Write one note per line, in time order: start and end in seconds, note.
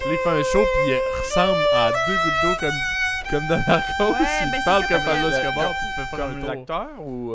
0.00 1.30 C5
1.30 1.94 D5
1.94 2.58 E5
2.58 3.23 F#5
3.24 6.50 G5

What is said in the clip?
Puis là, il fait un show, puis il ressemble à deux gouttes d'eau comme, comme dans Narcos. Ouais, il ben parle ça, comme Pablo Escobar, comme- puis il te fait faire Comme un tour. l'acteur ou.